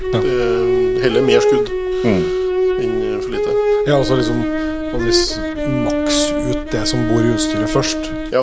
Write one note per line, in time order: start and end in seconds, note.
0.00 1.09 F#4
1.09 1.65 G#4
1.66 3.32 F#4
3.32 3.87 G#4
3.87 4.98 D#4
4.98 5.26 F4
5.29 5.55 D#4
5.55 6.66 D4
6.66 8.32 D#4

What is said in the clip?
Ja. Det er heller mer skudd Mm. enn for lite. Ja, altså liksom og hvis maks ut det som bor i utstyret først, Ja.